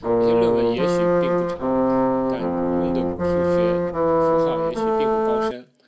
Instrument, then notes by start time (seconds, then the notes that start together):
bassoon
0.03 A#2
0.77 F3
1.59 C3
2.38 F2
3.18 F3
3.92 E3
4.74 A3